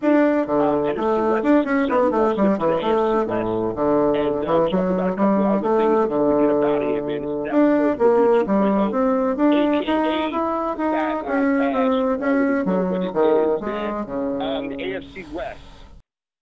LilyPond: \new Staff \with { instrumentName = "bassoon" } { \time 4/4 \tempo 4 = 128 d'4 d4 a4 d'8 cis'8 | b8 a8 g8 e8 a4 a,4 | d4. e8 fis4 g4 | a4 d2. |
d'4 ais4 g4 c'4 | d'4 dis'4 e'4 dis'4 | cis'4 c'4 cis'4 fis4 | dis4 gis4 cis2 | }